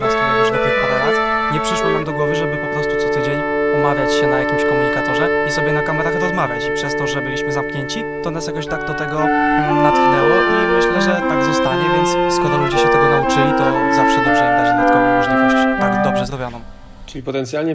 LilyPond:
<<
  \new Staff \with { instrumentName = "flute" } { \time 4/4 \tempo 4 = 118 e''1 | d''1~ | d''1~ | d''1~ |
d''2 fis''4 a''4 | g''2. a''4~ | a''4 g''2 a''4 | f''2 e''4 d''4 | }
  \new Staff \with { instrumentName = "oboe" } { \time 4/4 cis''4 d''2 cis''4 | a'1~ | a'1~ | a'1~ |
a'4 fis'4 a'4 d''4~ | d''2 c''2~ | c''8 d''16 e''16 d''4 c''8 ais'8 a'4~ | a'4 g'2. | }
  \new Staff \with { instrumentName = "clarinet" } { \time 4/4 a'4 b'4 a'4. g'8 | fis'1~ | fis'1~ | fis'1~ |
fis'2 d'4 f'4~ | f'2 e'4 f'4~ | f'2 e'2 | d'2 c'4 b4 | }
  \new Staff \with { instrumentName = "bassoon" } { \time 4/4 a4. gis8 a2 | d1~ | d1~ | d1~ |
d2. d'8 c'8 | ais8 a8 ais8 g8 c'4 f4~ | f4 ais4 c'4 cis'4 | d'4 b4 c'4 g4 | }
>>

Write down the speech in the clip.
na studiach już dobrych parę lat, nie przyszło nam do głowy, żeby po prostu co tydzień umawiać się na jakimś komunikatorze i sobie na kamerach rozmawiać. I przez to, że byliśmy zamknięci, to nas jakoś tak do tego mm, natchnęło i myślę, że tak zostanie, więc skoro ludzie się tego nauczyli, to zawsze dobrze im dać dodatkową możliwość, tak dobrze zrobioną. Czyli potencjalnie